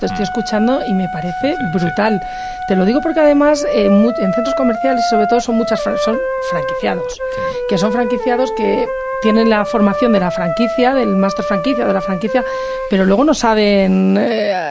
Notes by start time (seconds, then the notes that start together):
0.00 F#5
3.42 D5
4.07 E5
4.74 F5
5.47 E5
5.78 D5
6.12 C5
6.79 B4
7.18 C5
7.52 B4
8.19 A4
8.85 C5
9.54 D5
10.23 E5
10.92 D5
12.25 C5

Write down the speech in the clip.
te estoy escuchando y me parece brutal. Te lo digo porque además eh, en centros comerciales sobre todo son muchas fran- son franquiciados, que son franquiciados que tienen la formación de la franquicia, del máster franquicia, de la franquicia, pero luego no saben eh,